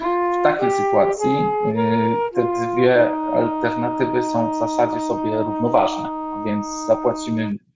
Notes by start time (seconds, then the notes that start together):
0.00 F4
0.58 G4
1.16 G#4
1.73 A#4
2.30 F4
2.90 D#4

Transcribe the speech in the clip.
w takiej sytuacji te dwie alternatywy są w zasadzie sobie równoważne, a więc zapłacimy